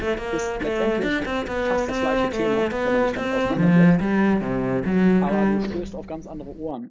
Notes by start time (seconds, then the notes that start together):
0.00 A3
0.17 A#3
0.63 A3
1.02 D4
1.25 C4
1.47 B3
1.89 C4
2.31 A3
2.71 B3
3.16 C4
3.57 F3
4.00 G3
4.41 C3
4.84 F#3
5.27 G3